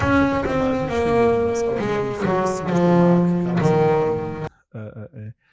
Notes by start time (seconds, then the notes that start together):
0.00 C#4
0.45 C4
0.88 A#3
1.78 G#3
2.25 F#3
2.69 F3
3.60 D#3